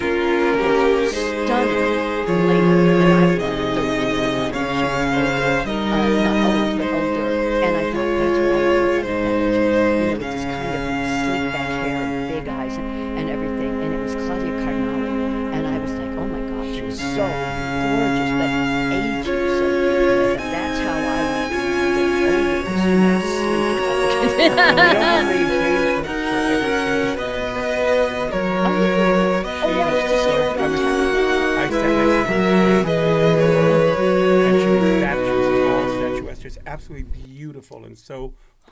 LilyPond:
<<
  \new Staff \with { instrumentName = "violin" } { \time 4/4 \tempo 4 = 53 ais'4 c''4 cis''4 dis''4 | f''4 dis''4 c''4 cis''4 | c''4 f''2 dis''4~ | dis''2. f''4~ |
f''4 cis''4 gis''2 | ais''2 gis''4 fis''4 | dis''4 cis''4 dis''4 fis''4 | e''4 dis''8 cis''4. b'4 | }
  \new Staff \with { instrumentName = "violin" } { \time 4/4 f'8 g'8 gis'2. | cis''8 c''8 ais'4 gis'2~ | gis'1~ | gis'1~ |
gis'2. cis''4~ | cis''2~ cis''8 b'8 ais'4 | b'4 ais'4 b'4 fis'4 | b'8 ais'8 b'4. ais'8 fis'4 | }
  \new Staff \with { instrumentName = "viola" } { \time 4/4 cis'4 dis'4 f'4 dis'4 | cis'4 dis'2 f'4 | dis'4 cis'2 c'4~ | c'2. cis'4~ |
cis'4 f'4 dis'4 f'4 | fis'2 f'4 fis'4~ | fis'2. cis'8 dis'8 | e'8 fis'8 gis'4 fis'8. e'16 dis'4 | }
  \new Staff \with { instrumentName = "cello" } { \time 4/4 ais4 gis4 f4 c4 | cis4 g4 gis2 | gis,4 cis2 gis4~ | gis2. cis4~ |
cis4 cis'4 c'4 cis'4 | fis8 gis8 ais8 b8 cis'4 dis'8 cis'8 | b4 fis4 b4 ais4 | gis8 fis8 e4 fis4 b,4 | }
>>